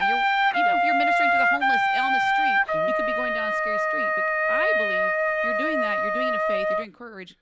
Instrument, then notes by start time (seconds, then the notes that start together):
trumpet
0.00 G5
0.53 F5
1.60 G5
2.67 D#5